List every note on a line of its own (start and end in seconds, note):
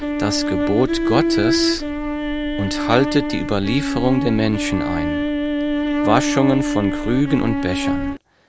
0.00 0.87 D4
0.87 1.78 E4
1.79 3.60 D4
3.62 4.52 C#4
4.52 7.25 D4
7.25 8.16 C#4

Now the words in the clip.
das Gebot Gottes und haltet die Überlieferung der Menschen ein, Waschungen von Krügen und Bechern,